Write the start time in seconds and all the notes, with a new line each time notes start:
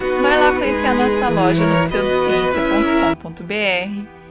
0.00 B3 D#4 F#4 B4
0.61 G#3 G#4
1.26 E3 E4
1.56 A#4 C#5
1.90 B3 F#4 B4 D#5
2.52 C#4 E4 E5
2.84 A#4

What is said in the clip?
Vai lá conhecer a nossa loja no pseudociencia.com.br